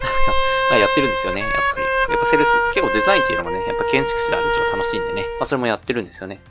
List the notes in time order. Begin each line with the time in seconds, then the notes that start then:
0.00 C5
1.39 C#5
1.75 C5
2.08 A#4
2.74 C5
3.45 A#4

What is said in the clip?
なんか、やってるんですよね、やっぱり。やっぱセールス、結構デザインっていうのもね、やっぱ建築士である以上楽しいんでね、まあそれもやってるんですよね。